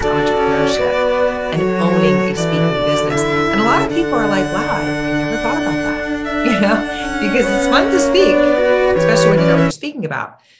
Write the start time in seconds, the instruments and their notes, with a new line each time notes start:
0.00 cello D4 F#4, horn A4, violin D5
0.37 cello C#4
0.77 cello B3, horn B4
1.54 cello F#3, horn A4, violin C#5
2.36 cello E3, violin D5
2.75 cello D3
3.09 cello E4, violin E5
3.52 cello C#3
3.88 cello D3 D4, violin F#5
5.84 cello D4
6.24 violin E5
6.62 violin F#5
7.00 cello C#4
7.40 cello B3 C#4, horn C#5
7.81 cello A#3
8.16 cello B3 D4, violin D5
8.56 cello F#4, horn B4
8.95 cello E3 G4, violin C#5
9.35 cello C#4, violin D5
9.57 violin E5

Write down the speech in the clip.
to entrepreneurship and owning a speaking business. And a lot of people are like wow I, I never thought about that you know because it's fun to speak especially when you know what you're speaking about